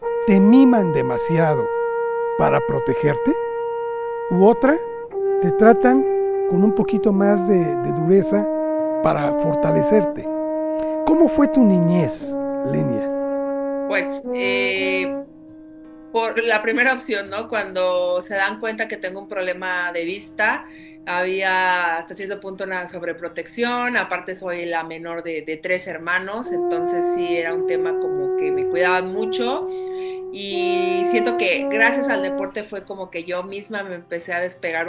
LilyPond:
\new Staff \with { instrumentName = "horn" } { \time 4/4 \tempo 4 = 59 ais'1~ | ais'4 g'2 f'4 | dis'4 d'4 dis'2 | cis'2 b8 cis'8 dis'4~ |
dis'1~ | dis'1~ | dis'2 f'4 fis'4~ | fis'2 f'4 cis'4 | }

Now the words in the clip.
te miman demasiado para protegerte, u otra, te tratan con un poquito más de, dureza para fortalecerte. ¿Cómo fue tu niñez, Lenia? Pues eh, por la primera opción, ¿no? Cuando se dan cuenta que tengo un problema de vista, había hasta cierto punto una sobreprotección, aparte soy la menor de, de, tres hermanos, entonces sí era un tema como que me cuidaban mucho y siento que gracias al deporte fue como que yo misma me empecé a despegar